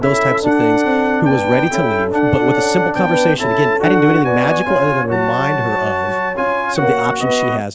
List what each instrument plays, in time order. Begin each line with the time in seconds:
0.00 tuba C#4, trombone E4, horn A4, trumpet E5
0.42 tuba D4, trombone D4, trumpet F#5
0.85 tuba C4
1.24 tuba B3, horn B4, trumpet G5
1.69 tuba C#4, trombone E4, horn A4
2.10 trombone D4, tuba D4, trumpet F#5
2.52 tuba C#4
2.94 tuba B3, horn B4, trumpet G5
3.38 tuba C#4, trombone E4, horn A4, trumpet A5
3.79 tuba D4, trombone F#4, trumpet F#5
4.24 tuba B3, horn D5, trumpet G#5
4.65 tuba C#4, trombone F4, horn C#5
5.08 tuba F#3, trombone F#4, trumpet A5
6.36 tuba C#4, trombone F4, trumpet G#5
6.75 tuba A#3, trombone F#4, trumpet F#5
7.19 tuba B3, horn B4, trumpet D#5